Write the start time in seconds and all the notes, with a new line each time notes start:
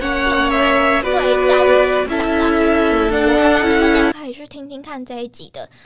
0.00 A#3 C#4 C#5 F#5
0.50 E5
1.02 B3 F#4 B4 D5
2.05 C#4 E4 A4 E5
3.10 D4 F#5
3.61 C#4 E4